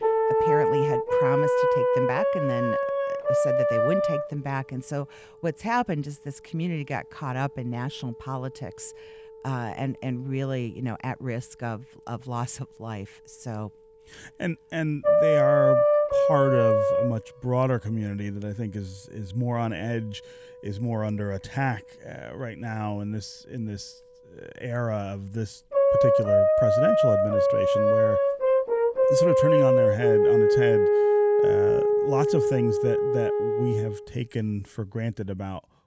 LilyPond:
\new Staff \with { instrumentName = "horn" } { \time 4/4 \tempo 4 = 56 a'4 b'4 cis''4 d''4 | a'1~ | a'1~ | a'2 d''4 cis''4 |
b'1~ | b'1 | cis''8 dis''4 cis''4 c''16 ais'16 c''4 | gis'1 | }